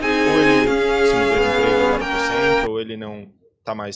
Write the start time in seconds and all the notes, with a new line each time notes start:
0.00 C4 D#4 G#4 G#5
0.66 C#4 F5
1.37 B3
1.99 A#3 A#4 G5